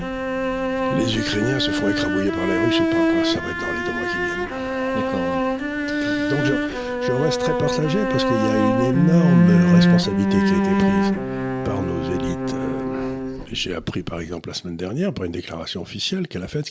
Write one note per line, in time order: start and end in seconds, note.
0.00 1.11 C4
1.15 2.26 D4
2.26 3.35 E4
3.35 4.46 F4
4.49 5.59 C4
5.59 6.70 D4
6.72 7.83 B3
7.83 8.93 C4
8.93 10.03 F3
10.03 11.14 G3
11.15 13.37 C3